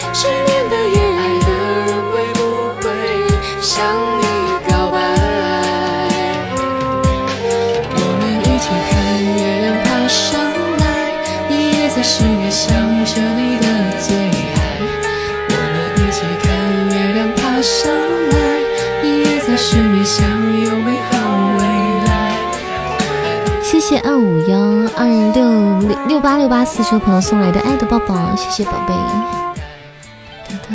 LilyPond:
\new Staff \with { instrumentName = "trombone" } { \time 4/4 \tempo 4 = 65 f'2. g'4 | f'4 d'2 c'4 | ais8 c'8 d'4 dis'2~ | dis'1 |
gis'2. ais'4~ | ais'4 gis'4. fis'8 f'4~ | f'8 fis'8 gis'4 ais'4 dis'4 | cis'8 dis'8 f'16 fis'16 gis'4 fis'8 f'4 | }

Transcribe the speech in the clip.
失眠的夜，爱的人会不会向你告白？我们一起看月亮爬上来。你也在失眠，想着你的在失眠，想有美好未来。谢谢二五幺二六六六八六八四这个朋友送来的爱的抱抱，谢谢宝贝。